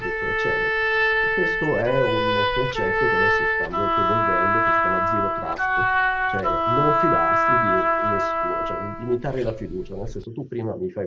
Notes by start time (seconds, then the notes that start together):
0.00 A4
1.85 B4
2.74 A4
3.71 E4
5.56 F#4
6.42 E4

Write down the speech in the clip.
che puoi accedere. E questo è un concetto che adesso sta molto evolvendo, che si chiama Zero Trust, cioè non fidarsi di nessuno, cioè limitare la fiducia, nel senso tu prima mi fai